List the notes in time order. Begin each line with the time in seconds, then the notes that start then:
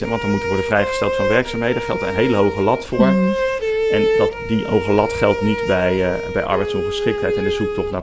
0.02 A#4
0.76 C5
1.42 A#4
2.91 C5
3.59 A4
4.31 A#4
6.49 G#4